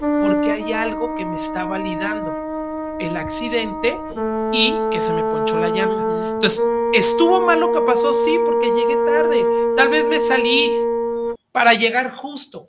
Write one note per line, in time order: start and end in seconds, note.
0.00 0.57 D4
0.57 4.15 D#4
4.15 6.55 A3
6.55 11.35 A#3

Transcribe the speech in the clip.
porque hay algo que me está validando, el accidente y que se me ponchó la llanta. Entonces, ¿estuvo mal lo que pasó? Sí, porque llegué tarde. Tal vez me salí para llegar justo.